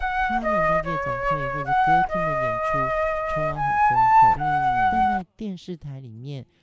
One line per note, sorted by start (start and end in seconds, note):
0.00 0.41 F#5
0.41 0.83 D#5
0.84 1.65 C#5
1.65 2.06 F#5
2.08 3.54 D#5
3.55 3.94 G#5
3.94 4.35 A5
4.37 5.21 F#5